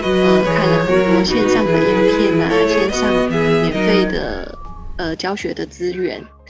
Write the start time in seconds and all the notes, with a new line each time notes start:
0.00 F#3 F#4 B4 D#5
0.44 E3 G#4 C#5
0.86 F#3 F#4 A#4
1.06 E4
1.26 B2 D#4 F#4 B4
1.64 E3 E4 G#4
1.87 F#3
2.10 G#3
2.30 E3
2.49 A3 A4 C#5
2.68 G#4
2.88 B3 F#4 D#5
3.29 E3 G#4 E5
3.71 F#3 D#4 A#4 D#5